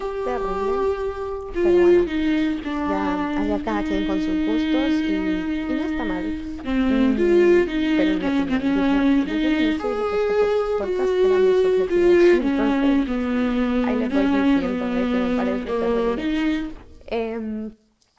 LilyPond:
\new Staff \with { instrumentName = "viola" } { \time 4/4 \tempo 4 = 115 g'2. f'4 | dis'4 d'2 dis'4~ | dis'1~ | dis'8. c'4 f'4 dis'4 cis'16~ |
cis'16 c'16 cis'4~ cis'16 dis'4 gis'4~ gis'16~ | gis'8. fis'2 f'4 cis'16~ | cis'4 b2 cis'4 | b2 ais4 dis'4 | }